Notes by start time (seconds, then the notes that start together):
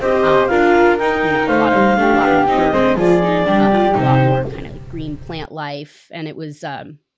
0.00 C4 G4 C5 D#5
0.47 D4 F4 A#4 F5
0.98 D#4 G5
1.47 A3 C5 F5
1.72 G3
1.96 A3 D4 G4
2.22 B3
2.46 C4 D#4 D#5
2.72 G#3 C4 C5
2.95 F3 F4 G#4 D5
3.22 D#4
3.44 G3 D4 G4
3.72 F4
3.92 C3 D#4 C5